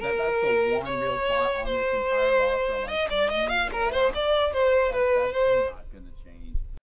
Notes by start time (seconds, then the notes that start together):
0.00 A#4
0.85 C#5
1.65 C5
2.88 D#5
3.10 D5
3.29 D#5
3.49 F5
3.72 A#4
3.91 C5
4.14 D5
4.53 C5
4.92 B4
5.32 C5